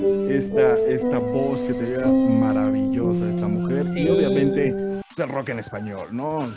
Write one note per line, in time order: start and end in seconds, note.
0.00 0.50 G3
0.53 1.00 A3
1.00 2.00 B3
2.02 3.00 C4
3.00 4.00 F3
4.04 5.02 G3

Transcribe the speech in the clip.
esta, esta voz que tenía maravillosa esta mujer. Sí. Y obviamente pues, el rock en español, ¿no?